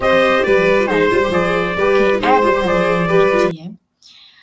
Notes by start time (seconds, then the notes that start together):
0.00 C4 G4 C5 D#5
0.43 G3 B4 D5
0.78 F4
0.86 G#3 D#4 C5
1.11 G3 F4
1.22 G4
1.30 F3 G#4 D5
1.76 G3 G4 B4
2.12 F4
2.18 G#3 D#4 C5
2.42 G3 F4
2.54 G4
2.63 F3 G#4 D5
3.07 G3 G4 B4
3.32 F4